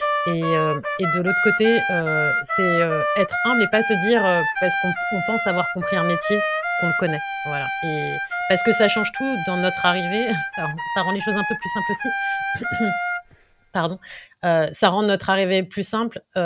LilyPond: \new Staff \with { instrumentName = "trumpet" } { \time 4/4 \tempo 4 = 145 d''4 cis''4 d''8 e''8 f''4 | g''4 f''4 e''4 d''4 | f''4 g''4 a''4 g''4 | f''2 d''4 dis''4 |
f''4 g''2. | f''2 g''2~ | g''4. gis''8 ais''4 gis''4 | ais''4 g''4. f''4. | }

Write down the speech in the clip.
Et, et de l'autre côté, c'est être humble et pas se dire parce qu'on pense avoir compris un métier qu'on le connaît. Voilà. Et parce que ça change tout dans notre arrivée, ça, rend les choses un peu plus simples aussi. Pardon. ça rend notre arrivée plus simple.